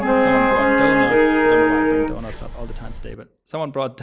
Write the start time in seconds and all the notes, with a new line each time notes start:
0.00 G#3 C4 G#4
0.06 C5
0.57 C#4
1.07 D#3 D#4 A#4